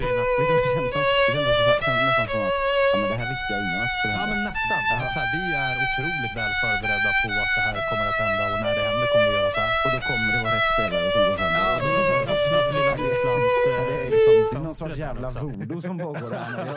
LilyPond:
\new Staff \with { instrumentName = "violin" } { \time 4/4 \tempo 4 = 132 b'2 cis''4 d''4 | e''4 cis''2 fis''4~ | fis''2 a''4 g''4~ | g''2 fis''4 g''4 |
fis''4 e''2 d''4~ | d''4 e''4 fis''4 e''4 | d''4 e''4 cis''4 d''4 | cis''8 b'2~ b'8 a'4 | }